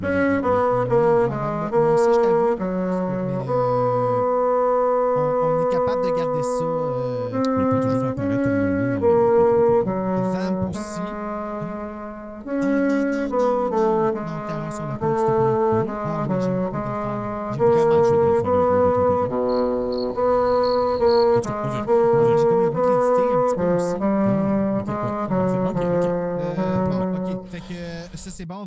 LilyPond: \new Staff \with { instrumentName = "bassoon" } { \time 4/4 \tempo 4 = 70 cis'8 b8 ais8 gis8 ais4 fis4 | b1~ | b8 c'4 cis'4 ais4 fis8~ | fis8 gis2 cis'4 b8 |
a8 gis4 a4 gis8 fis8 gis8~ | gis8 ais4 b4 b,4 b8~ | b8 ais8 gis8 ais4 b4 f8 | g4 gis8 fis8 f4 fis4 | }